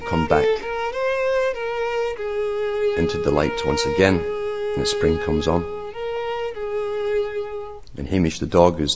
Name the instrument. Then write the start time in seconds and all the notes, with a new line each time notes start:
violin
0.00 A#4
0.28 A4
0.61 A#4
0.92 C5
1.53 A#4
2.16 G#4
3.41 A#4
4.06 G#4
5.93 A#4
6.54 G#4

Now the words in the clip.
come back into the light once again as spring comes on. And Hamish the dog is